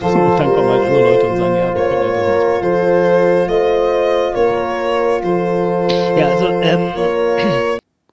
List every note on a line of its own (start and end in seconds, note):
0.00 0.44 F3
0.00 7.79 F4
0.00 0.43 A4
0.00 1.74 C5
0.43 0.88 G3
0.43 0.86 A#4
0.87 1.29 A3
0.87 2.18 C5
1.29 1.72 F3
1.74 2.61 A#3
1.74 2.62 C#5
2.18 2.61 A#4
2.61 3.47 F3
2.61 3.48 A4
2.61 3.48 C5
3.47 4.34 A3
3.47 4.34 C5
3.47 4.34 D#5
4.34 5.22 A#3
4.34 5.21 A#4
4.34 5.21 C#5
5.22 6.95 F3
5.22 6.92 A4
5.22 6.95 C5
6.92 7.79 A#3
6.92 7.79 A#4
6.92 7.79 C#5